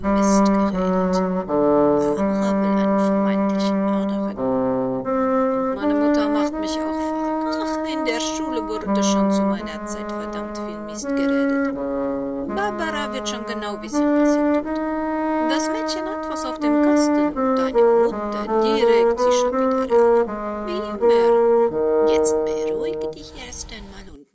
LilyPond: \new Staff \with { instrumentName = "bassoon" } { \time 4/4 \tempo 4 = 83 g4 fis4 d4 g4~ | g2 c4 c'4 | d'4 dis'2.~ | dis'16 g4 gis2 cis'8.~ |
cis'16 cis4 gis2 d'8.~ | d'16 dis'2~ dis'8. d'4 | c'8 ais8 gis8 a8 ais8 b8 c'8 ais8 | gis4 ais4 dis2 | }